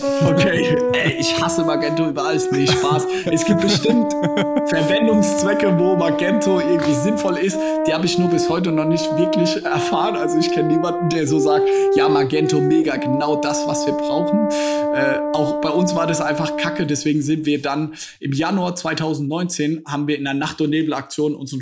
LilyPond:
\new Staff \with { instrumentName = "horn" } { \time 4/4 \tempo 4 = 112 cis'4 b4 e'2 | fis'2 e'4 d'4~ | d'1~ | d'2 dis'4 f'4 |
dis'2 f'2~ | f'4 g'2 fis'4 | d'1~ | d'1 | }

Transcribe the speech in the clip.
Okay, ey, ich hasse Magento über alles. Nee, Spaß. es gibt bestimmt Verwendungszwecke, wo Magento irgendwie sinnvoll ist. Die habe ich nur bis heute noch nicht wirklich erfahren. Also ich kenne niemanden, der so sagt, ja, Magento mega, genau das, was wir brauchen. Äh, auch bei uns war das einfach kacke. Deswegen sind wir dann im Januar 2019 haben wir in der Nacht- und Nebel-Aktion unseren